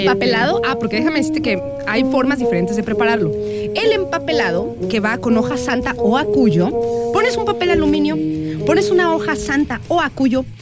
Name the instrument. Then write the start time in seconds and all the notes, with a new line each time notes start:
tuba
0.00 G3
0.49 A#3
0.94 D#4
1.43 C#4
1.94 C4
2.39 A#3
2.90 G#3
3.82 C#4
4.29 A#3
4.80 F#3
5.26 B3
5.97 A#3
6.21 G#3
6.71 A#3
7.64 G3
8.10 D#3
8.59 G#3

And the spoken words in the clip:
Empapelado, ah, porque déjame decirte que hay formas diferentes de prepararlo. El empapelado, que va con hoja santa o acuyo, pones un papel aluminio, pones una hoja santa o acuyo,